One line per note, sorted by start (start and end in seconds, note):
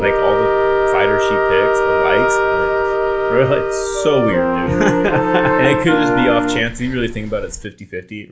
0.00 4.30 D#3
0.00 4.30 G4
0.00 5.06 A#4
0.00 3.90 D#5
3.94 4.32 D5
4.30 5.86 F3
4.30 4.68 C4
4.30 4.68 C5
4.68 5.07 D4
4.68 5.06 A#4
5.08 5.85 D#4
5.08 5.85 A4
5.08 5.86 C5
5.85 6.65 A#2
5.85 6.63 D4
5.85 6.63 F4
5.85 6.65 A#4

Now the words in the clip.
Like all the fighters she picks or likes wins. really. It's so weird, dude. and it could just be off chance. You really think about it, it's 50-50,